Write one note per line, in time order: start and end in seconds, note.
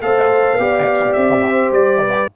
0.00 0.57 A3
0.00 0.59 A4
0.00 0.60 C5
0.00 1.12 F5
0.58 1.15 B3
0.58 2.28 G4
0.58 1.46 D5
1.12 1.71 C4
1.12 1.70 E5
1.46 2.01 C5
1.71 2.28 G3
1.71 2.28 D5
2.01 2.28 B4